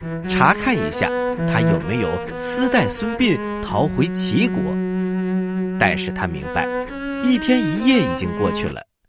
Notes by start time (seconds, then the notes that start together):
0.01 E3
0.23 F#3
0.49 G#3
0.71 A3
0.92 B3
1.37 E3
1.81 A#3
2.30 B3
2.95 A#3
3.21 G#3
3.68 F#3
6.41 B3
6.89 C#4
7.34 D#4
7.79 C4
8.21 G#3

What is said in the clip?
查看一下。他有没有私带孙膑逃回齐国？但是他明白，一天一夜已经过去了，